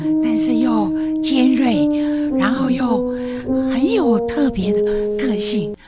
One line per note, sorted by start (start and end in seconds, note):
0.00 1.72 D#4
1.72 2.30 D4
2.30 2.86 C4
2.86 3.44 B3
3.47 4.01 C4
4.01 4.58 A#3
4.62 5.74 G#3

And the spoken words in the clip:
但是又。尖锐，然后又很有特别的个性。